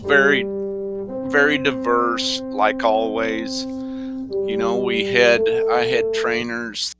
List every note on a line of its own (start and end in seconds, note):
0.03 1.07 G3
1.07 4.29 C4
4.29 5.34 G3
5.34 6.41 A3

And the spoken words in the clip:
very, very diverse, like always. You know, we had, I had trainers